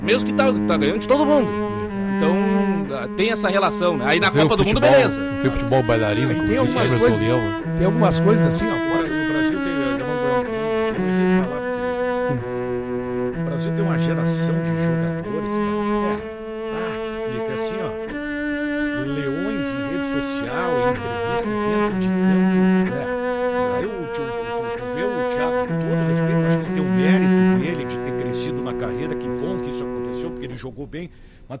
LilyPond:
\new Staff \with { instrumentName = "cello" } { \time 4/4 \tempo 4 = 63 gis,4 gis4 g4 gis4~ | gis4 cis'4 dis'4 e'4 | e4 e'8 dis'8 cis'8 b8 a8 fis8 | b4 b,4 e2 |
gis4 a2 d'4 | cis'4. b8 ais8 gis8 fis4 | b4 ais4 b4 e4 | fis4 b,2. | }